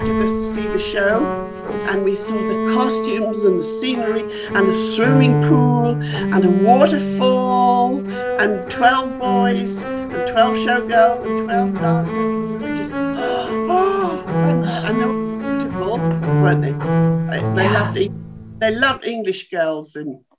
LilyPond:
\new Staff \with { instrumentName = "double bass" } { \time 4/4 \tempo 4 = 107 a4 gis4 fis4 gis4 | a2. gis4 | a4 d2 g4~ | g2~ g8 b4 c'8~ |
c'8 g4 c'8 b8 a4 b8 | a8 g8 e8 a4 d'8 cis'8 b8 | a8 gis8 fis8 e4 a4 cis'8 | fis8 e8 d4 e4 a,4 | }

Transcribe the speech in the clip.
took us to see the show and we saw the costumes and the scenery and a swimming pool and a waterfall and 12 boys and 12 showgirls and 12 dancers and we were just oh, oh and, they were beautiful weren't they they yeah. loved they loved english girls in